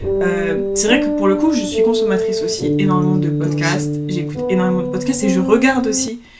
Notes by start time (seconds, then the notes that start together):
0.02 G3
0.86 D4
1.72 A3
2.60 D3
4.34 B3
5.20 C4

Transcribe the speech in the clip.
euh, c'est vrai que pour le coup, je suis consommatrice aussi énormément de podcasts. J'écoute énormément de podcasts et je regarde aussi